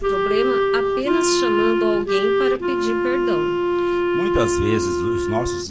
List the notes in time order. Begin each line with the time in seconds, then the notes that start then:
0.01 G4
1.04 F4
2.05 G4
2.59 F4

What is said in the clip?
problema apenas chamando alguém para pedir perdão. Muitas vezes os nossos